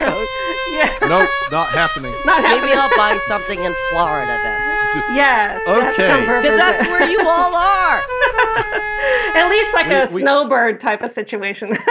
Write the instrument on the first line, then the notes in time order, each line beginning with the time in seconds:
oboe
0.00 C5
1.00 C#5
1.50 D#5
2.03 C#5
3.55 C5
4.04 G#4
5.53 A4
7.60 C#5
8.08 B4
8.32 A4
8.59 G#4